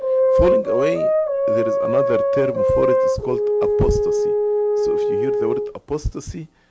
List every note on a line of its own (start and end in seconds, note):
0.00 0.64 C5
0.64 0.95 C#5
0.95 1.26 D#5
1.26 2.54 C#5
2.54 3.17 C5
3.19 5.74 G#4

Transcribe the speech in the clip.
Falling away, there is another term for it, it's called apostasy. So if you hear the word apostasy,